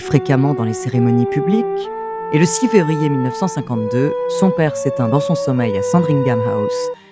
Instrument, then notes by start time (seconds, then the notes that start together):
horn
0.00 F#4
0.91 G4
1.83 A4
3.71 B4
4.64 C#5
5.56 B4